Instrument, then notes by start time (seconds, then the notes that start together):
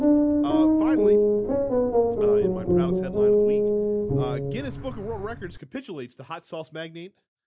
tuba
0.00 D4
0.50 D#4
0.96 G#3
1.48 C#4
1.69 B3
1.92 A#3
2.16 G#3
2.41 F#3
2.67 F3
2.89 F#3
3.13 G#3
4.09 C#3